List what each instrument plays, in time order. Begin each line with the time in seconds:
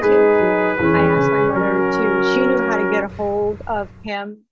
0.00 tuba G#3, horn D#4, trombone G#4, trumpet B4
0.39 tuba F#3
0.77 tuba E3, trombone C#4, horn G#4
1.16 tuba C#3
1.54 tuba F#3, horn F#4, trumpet A#4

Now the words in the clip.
to. I hmm. asked my mother to, she knew how to get a hold of him